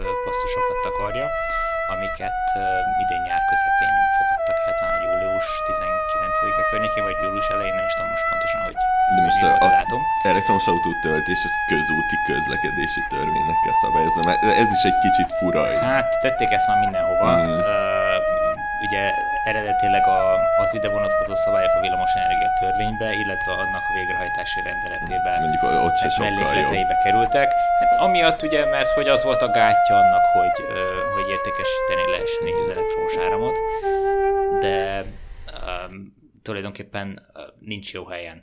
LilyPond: \new Staff \with { instrumentName = "flute" } { \time 4/4 \tempo 4 = 55 b'4 e''4 fis''4 g''4 | e''4 dis''2 e''4 | fis''8 g''8 a''4 gis''2 | a''4 gis''8 fis''8 e''4 fis''8 e''8 |
dis''4 gis''4 fis''8 e''8 dis''8 e''8 | fis''4 gis''2 fis''4 | gis''8 fis''8 f''4 dis''4 f''4 | cis''4 c''8 ais'8 a'4 g'4 | }